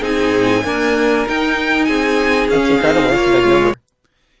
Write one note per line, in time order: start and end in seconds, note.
0.00 0.63 C4
0.00 0.63 D#4
0.00 0.62 G#4
0.00 1.27 G#5
0.64 1.26 A#3
0.64 1.26 D4
0.64 1.86 A#4
1.28 2.52 D#4
1.28 1.88 D#4
1.28 1.84 G5
1.84 2.48 C4
1.84 3.10 G#4
1.84 2.46 G#5
2.48 2.79 C#4
2.48 2.81 C#4
2.48 3.73 F5
2.81 3.12 C4
2.81 3.10 D#4
3.10 3.43 A#3
3.10 3.72 F4
3.10 3.74 C#5
3.43 3.74 G#3